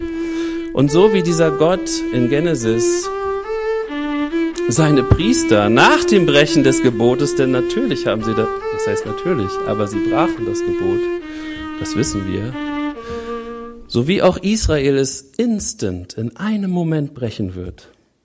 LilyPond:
\new Staff \with { instrumentName = "viola" } { \time 4/4 \tempo 4 = 139 e'2 a'4 g'4 | e'2 f'4 g'4 | a'4 d'4 e'8 f'8 g'4 | e'4 f'2 e'4 |
f'2. g'4 | a'4 g'2 e'4 | f'2 dis'2~ | dis'4 d'4 ais2 | }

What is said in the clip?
Und so wie dieser Gott in Genesis seine Priester nach dem Brechen des Gebotes, denn natürlich haben sie das, was heißt natürlich, aber sie brachen das Gebot, das wissen wir, so wie auch Israel es instant in einem Moment brechen wird.